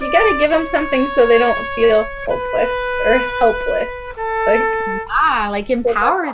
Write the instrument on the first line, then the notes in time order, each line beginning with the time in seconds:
oboe
0.00 D5
0.49 C#5
2.29 B4
4.16 A4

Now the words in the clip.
you got to give them something so they don't feel hopeless or helpless. Like, Yeah, like empower